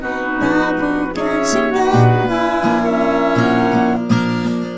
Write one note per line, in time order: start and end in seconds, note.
0.00 1.13 B2
0.00 1.13 D#4
0.00 1.14 F#4
0.00 1.16 B4
1.13 1.71 C#4
1.13 1.69 G#4
1.13 1.83 C#5
1.13 1.71 E5
1.69 2.28 D#4
1.69 2.25 F#4
1.69 2.27 F#5
1.83 2.82 B4
2.28 2.85 E4
2.28 2.81 E4
2.28 2.85 G#5
2.81 3.94 A#3
2.81 3.97 C#5
2.81 3.41 E5
2.88 3.97 C#4
3.41 3.97 F#5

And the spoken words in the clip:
那不甘心的梦。